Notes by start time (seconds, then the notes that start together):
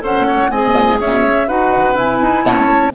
0.00 C#4 A4 C5 F#5
0.26 C#5
0.50 C4 G#4 D#5 G#5
0.99 C#4 C#5 E5
1.47 D#4 F#4 B4 F#5
1.94 E4 G#5
2.21 D#4
2.44 C#4 C#5 A5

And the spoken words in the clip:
itu kebanyakan itu nah